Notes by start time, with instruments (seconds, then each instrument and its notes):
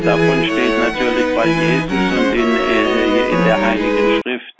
0.00 cello E3, viola E4, violin G#4 G#5
0.45 cello A3, violin C#5 F#5
0.93 cello B3, viola D#4, violin B4
1.39 cello E3, viola E4, violin G#5
1.67 viola D#4
1.87 cello F#3, viola C#4, violin A#4 F#5
2.12 cello G#3, violin C5
2.34 cello A#3, viola F#4, violin C#5 E5
2.83 cello B3, violin D#5
3.04 violin B4
3.30 cello F3, viola G#4, violin C#5
3.52 cello G3, viola D#4, violin A#4
3.75 cello G#3, violin G#4 B4
4.01 viola E4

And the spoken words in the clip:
davon steht natürlich bei Jesus und in, äh, in der Heiligen Schrift